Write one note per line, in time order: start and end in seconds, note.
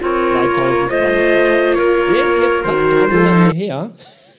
0.00 0.45 C4
0.00 0.88 F4
0.00 0.87 A#4
0.00 0.89 C#5
0.45 0.89 A#3
0.87 1.78 A3
0.87 2.64 F4
0.87 1.76 C5
0.87 1.73 D#5
1.73 2.64 A#3
1.73 3.09 A#4
1.73 2.62 C#5
2.63 3.08 D#3
2.63 3.09 F#4
2.63 3.51 C5
3.09 3.52 F3
3.09 3.30 F4
3.09 3.52 A4
3.30 3.52 D#4